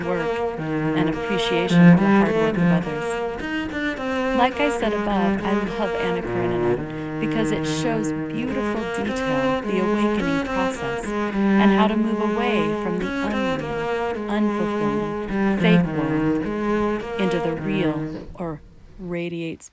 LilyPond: \new Staff \with { instrumentName = "cello" } { \time 4/4 \tempo 4 = 106 ais4 dis4 ais4 f8 g8 | a8 f8 ais4 dis'8 d'8 c'4 | ais8 gis8 g8 gis8 ais4 ais,4 | dis2. gis8 ais8 |
c'4 gis4 cis'8 c'8 ais8 gis8 | g4 gis2 cis'8 c'8 | ais4 gis2 g8 f8 | dis4 gis4 ais4 dis4 | }